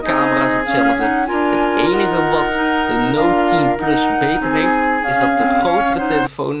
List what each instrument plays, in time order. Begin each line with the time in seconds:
0.00 bassoon C4, clarinet D#4, oboe G#4, flute D#5
0.64 clarinet C#4, bassoon C#4, flute F5
0.97 clarinet D#4, flute F#5
1.26 bassoon D4, clarinet F4, oboe A#4, flute G#5
1.90 bassoon D#4, flute F#5
2.54 clarinet D#4
3.14 bassoon D4, clarinet F4, flute F5
3.78 bassoon D#4, clarinet D#4, flute F#5
4.40 bassoon C4, oboe G#4, flute G#5
5.02 bassoon C#4, clarinet C#4, flute F5
5.34 clarinet C4
5.64 clarinet C#4, oboe C#5
5.96 clarinet D#4, oboe C5, flute F#5